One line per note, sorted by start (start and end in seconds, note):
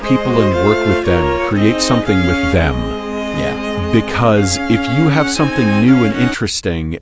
0.00 0.51 G#3
0.00 0.26 G#4
0.00 1.04 C5
0.00 0.53 D#5
0.26 0.51 F#4
0.52 1.03 A3
0.52 1.53 F4
0.52 1.03 F5
1.03 1.51 A#3
1.03 1.53 A#4
1.03 1.54 C#5
1.51 2.02 C4
1.51 2.03 D#4
1.51 6.34 G#4
1.51 2.05 D#5
2.04 2.55 C#4
2.04 2.56 F5
2.55 4.34 G#3
2.55 4.33 C4
2.55 4.34 D#5
4.34 5.35 C#4
4.34 5.36 C#4
4.34 5.11 F5
5.11 5.35 F#5
5.35 5.85 C4
5.35 5.87 D#4
5.35 5.85 G#5
5.86 6.34 C#4
5.86 6.12 C#4
5.86 6.12 F5
6.12 6.34 D#4
6.12 6.34 F#5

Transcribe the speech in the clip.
people and work with them, create something with them Yeah. because if you have something new and interesting,